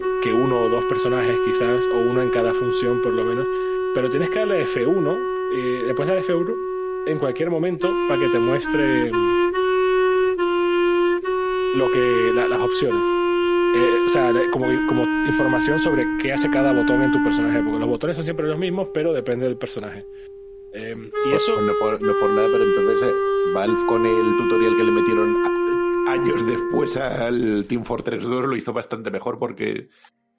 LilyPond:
\new Staff \with { instrumentName = "clarinet" } { \time 4/4 \tempo 4 = 71 fis'1~ | fis'1~ | fis'4~ fis'16 f'4 dis'8 f'8 fis'8.~ | fis'16 f'4 fis'2 f'8.~ |
f'4~ f'16 dis'2 d'8.~ | d'4~ d'16 g'2~ g'8.~ | g'4 gis'4 g'2 | f'1 | }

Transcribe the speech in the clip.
que uno o dos personajes quizás, o uno en cada función por lo menos, pero tienes que darle F1, eh, puedes dar F1 en cualquier momento para que te muestre mm, lo que, la, las opciones. Eh, o sea, como, como información sobre qué hace cada botón en tu personaje, porque los botones son siempre los mismos, pero depende del personaje. Eh, y pues, eso. Pues no, por, no, por, nada, pero entonces eh, Valve con el tutorial que le metieron a, años después al Team Fortress 2 lo hizo bastante mejor porque.